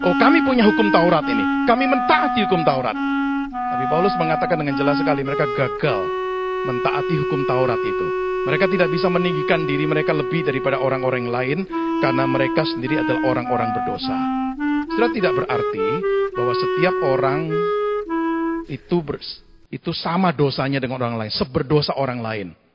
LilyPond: \new Staff \with { instrumentName = "clarinet" } { \time 4/4 \tempo 4 = 103 cis'4 dis'4 cis'4 b4~ | b4 cis'4 b2 | cis'4 gis'4 fis'2~ | fis'1~ |
fis'1 | e'2 dis'4 b4 | c'4 d'8 e'8 fis'8 gis'8 a'8 g'8 | fis'2 gis'4 e'4 | }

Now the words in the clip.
Oh kami punya hukum Taurat ini, kami mentaati hukum Taurat. Tapi Paulus mengatakan dengan jelas sekali mereka gagal mentaati hukum Taurat itu. Mereka tidak bisa meninggikan diri mereka lebih daripada orang-orang lain karena mereka sendiri adalah orang-orang berdosa. Setelah tidak berarti bahwa setiap orang itu itu sama dosanya dengan orang lain, seberdosa orang lain.